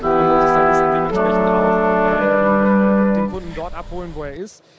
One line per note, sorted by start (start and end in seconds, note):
0.00 1.10 E3
0.00 1.11 B3
0.00 1.12 E4
0.00 1.09 G4
1.09 2.18 F#3
1.09 2.23 A3
1.09 3.37 D4
1.09 2.19 A4
2.18 3.29 G3
2.18 3.34 G3
2.18 3.30 B4